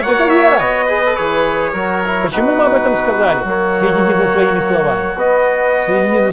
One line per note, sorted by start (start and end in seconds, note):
0.00 0.59 A#3
0.00 0.88 F#4
0.00 0.85 C#5
0.00 0.29 F#5
0.29 0.57 E5
0.59 1.16 B3
0.59 1.15 D#5
0.85 1.02 G#4
0.85 1.71 B4
1.06 1.17 A4
1.15 1.72 E3
1.15 1.74 G#4
1.15 2.30 C#5
1.72 2.29 F#3
1.72 2.04 F#4
1.72 2.29 A#4
2.05 2.32 E4
2.31 3.43 B2
2.31 3.45 D#4
2.31 6.31 F#4
2.31 3.46 B4
3.43 5.15 F#3
3.43 5.16 A#3
3.43 5.18 C#5
5.15 6.29 B3
5.15 6.31 B3
5.15 6.31 D#5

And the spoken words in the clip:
это? Это вера. Почему мы об этом сказали? Следите за своими словами. Следите за